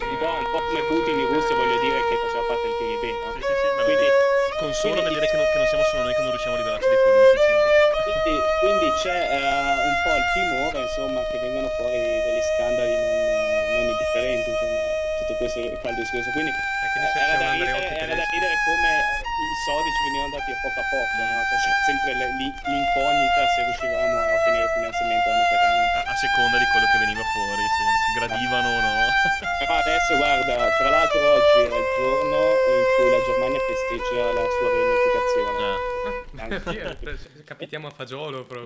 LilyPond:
\new Staff \with { instrumentName = "violin" } { \time 4/4 \tempo 4 = 53 ais'2. cis''4 | dis''2 c''8 d''8 dis''4 | f''4. dis''2~ dis''8~ | dis''2 g''2 |
gis''4 ais''4 g''2 | f''4 e''4 f''4 g''4 | a''4 g''4 f''4 e''8 d''8 | c''2 b'2 | }